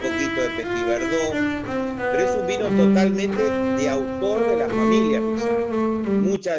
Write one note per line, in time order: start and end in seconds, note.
0.00 0.63 E4
0.63 0.97 F4
0.97 1.30 E4
1.31 1.64 D4
1.66 1.98 C4
1.98 2.65 B3
2.66 3.34 G3
3.35 4.35 C4
4.35 4.69 A#3
4.71 5.37 A3
5.37 5.71 A#3
5.71 6.04 A3
6.04 6.36 G3